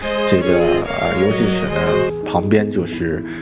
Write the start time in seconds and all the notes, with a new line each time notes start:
0.00 G#3 G#4 C5 D#5
0.39 C#4 F4 G#4 C#5
0.62 C4 D#5
0.83 A#3 A#4 C#5 F5
1.07 G#3
1.28 F#3 D#5
1.68 G#3 G#4 C5
1.88 F#4